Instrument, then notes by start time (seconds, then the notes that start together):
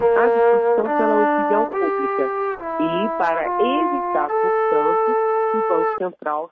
trombone
0.00 A#3
0.85 D4
1.72 G4
2.59 E4
3.44 F4
4.28 A4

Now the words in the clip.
absorção pela opinião pública. E para evitar, portanto, que o Banco Central